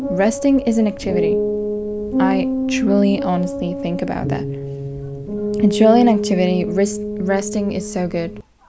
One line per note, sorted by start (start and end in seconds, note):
0.00 1.05 C#4
1.08 2.11 G#3
2.11 3.13 C4
3.13 4.19 C#4
4.22 5.26 C#3
5.26 8.41 G#3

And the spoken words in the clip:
Resting is an activity. I truly, honestly think about that. It's really an activity. Rest, resting is so good.